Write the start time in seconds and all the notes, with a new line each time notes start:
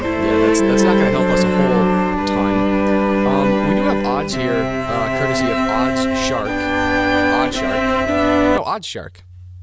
0.00 A3 E4 A4 C5
0.58 G3
1.10 F#3 D4
2.17 G3 G4 B4
4.29 C3 C4 E5
5.40 C4
6.44 B3 D4 G5
7.53 C4 E5
8.06 B3 D4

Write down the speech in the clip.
yeah, that's that's not going to help us a whole ton. Um, we do have odds here, uh, courtesy of Odds Shark, Odd Shark, no Odds Shark.